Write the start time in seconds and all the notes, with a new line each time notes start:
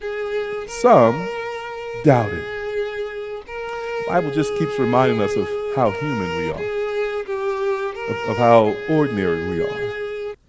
0.01 G#4
0.67 A#4
2.05 G#4
3.46 A#4
4.15 G#4
5.84 A#4
6.56 G#4
7.26 G4
7.94 A#4
8.64 G#4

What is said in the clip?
Some doubted. The Bible just keeps reminding us of how human we are of, of how ordinary we are